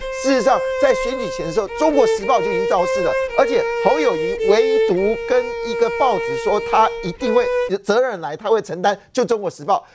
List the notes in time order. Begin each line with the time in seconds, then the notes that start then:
0.00 C5
1.67 A#4
1.93 A4
2.21 A#4
2.77 C5
3.29 A#4
4.38 A4
4.96 A#4
7.20 B4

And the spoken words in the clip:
事实上，在选举前的时候，《中国时报》就已经造势了，而且侯友谊唯独跟一个报纸说他一定会责任来，他会承担，就《中国时报》。